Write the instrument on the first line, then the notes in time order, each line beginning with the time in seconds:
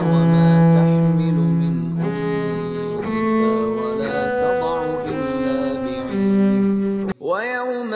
double bass
0.00 E3
2.02 G#3
3.04 A3
4.07 B3
5.10 C4
6.09 G3